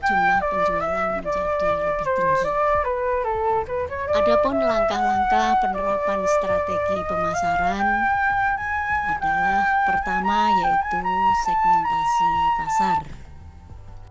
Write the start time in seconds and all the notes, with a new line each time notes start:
0.02 G5
0.40 D5
0.80 E5
1.24 D5
2.05 C5
2.44 D5
2.83 B4
3.24 A4
3.67 B4
3.88 C#5
4.07 D5
4.51 E5
4.92 F#5
5.73 D5
6.94 D#5
7.33 F5
7.78 G5
8.57 G#5
9.20 G5
10.01 G#5
10.23 A#5
10.63 G5
10.81 G#5
11.03 A#5
11.44 A5
11.83 A#5
12.65 A5